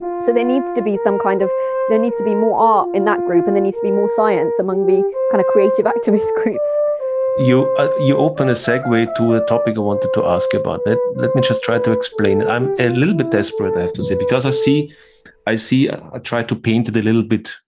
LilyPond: \new Staff \with { instrumentName = "horn" } { \time 4/4 \tempo 4 = 129 f'2 ais'4 c''4~ | c''8 ais'4 a'8 f'2 | ais'2 g'4 c''4~ | c''8 ais'8 a'4 d''4 c''4~ |
c''2 d''8 e''8 f''8 e''8 | d''4 c''2 b'4 | c''4 b'4 a'4 g'8 f'8 | e'4 a'4 b'4 a'4 | }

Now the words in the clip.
so there needs to be some kind of there needs to be more art in that group and there needs to be more science among the kind of creative activist groups you uh, you open a segue to a topic I wanted to ask about. Let, let me just try to explain it. I'm a little bit desperate, I have to say, because I see, I see, I try to paint it a little bit